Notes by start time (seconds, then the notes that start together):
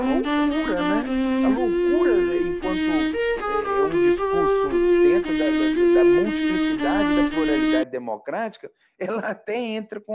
0.00 C4
0.24 D4
0.51 D#4
0.77 D4
1.06 C4
1.56 F4
2.62 D#4
3.13 A#4
3.39 G#4
3.65 G4
3.92 F4
4.17 G4
4.71 F4
5.24 D#4
5.75 F4
6.25 D#4
6.78 D4
7.31 D#4